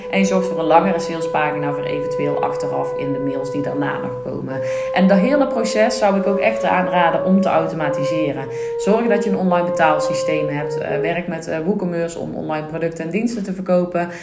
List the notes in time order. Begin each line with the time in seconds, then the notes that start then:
0.00 B4
4.47 C5
6.10 C#5
7.77 C5
8.33 A#4
9.44 C5
10.58 A#4
10.85 G#4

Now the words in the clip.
En je zorgt voor een langere salespagina voor eventueel achteraf in de mails die daarna nog komen. En dat hele proces zou ik ook echt aanraden om te automatiseren. Zorg dat je een online betaalsysteem hebt. Uh, werk met WooCommerce om online producten en diensten te verkopen.